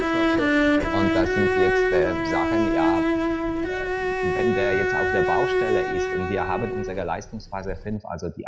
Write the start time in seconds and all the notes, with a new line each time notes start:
0.00 E4
0.38 D4
0.83 E4
1.24 F#4
2.02 E4
3.64 F#4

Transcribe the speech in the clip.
Okay. Und das sind jetzt äh, Sachen, ja, wenn der jetzt auf der Baustelle ist und wir haben unsere Leistungsphase 5, also die